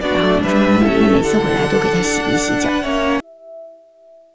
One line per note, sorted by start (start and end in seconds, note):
0.00 0.21 B3
0.00 0.81 D4
0.00 0.43 F#4
0.00 0.40 D5
0.21 0.41 A3
0.41 0.82 G3
0.41 0.83 B4
0.41 1.22 E5
0.81 1.21 A3
0.81 1.22 C#4
0.81 2.62 A4
1.21 2.02 D3
1.21 2.82 D4
1.21 3.20 F#5
2.04 2.84 D4
2.62 2.82 B4
2.82 3.20 A#3
2.82 3.20 C#4
2.82 3.20 C#5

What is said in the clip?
然后我说那那每次回来都给他洗一洗脚。